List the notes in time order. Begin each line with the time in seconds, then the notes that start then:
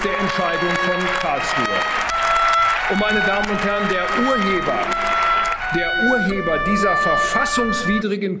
0.00 C#5
1.35 D#5
2.09 E5
2.76 F#5
3.49 D#5
4.86 E5
5.60 F#5
6.29 D5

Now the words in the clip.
der Entscheidung von Karlsruhe. Und meine Damen und Herren, der Urheber der Urheber dieser verfassungswidrigen